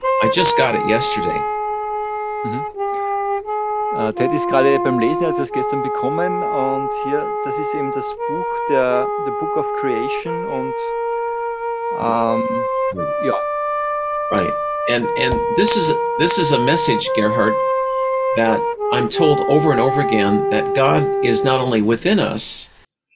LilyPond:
\new Staff \with { instrumentName = "saxophone" } { \time 4/4 \tempo 4 = 88 c''8 ais'8 gis'2. | g'4 gis'4 f'2 | gis'1 | ais'4 gis'2 ais'4~ |
ais'2 c''4 d''4~ | d''2 ais'2~ | ais'4 c''2 ais'8 gis'8 | g'1 | }